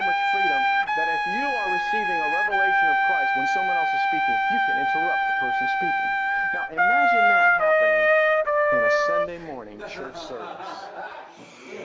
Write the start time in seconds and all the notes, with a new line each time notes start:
0.00 G5
0.86 G#5
2.50 G5
6.76 F5
7.59 D#5
8.45 D5